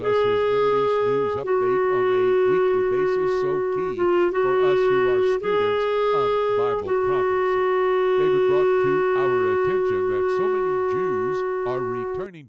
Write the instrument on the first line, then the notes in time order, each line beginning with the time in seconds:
clarinet
0.00 G#4
1.43 F#4
3.96 F4
4.31 F#4
5.40 G#4
6.85 F#4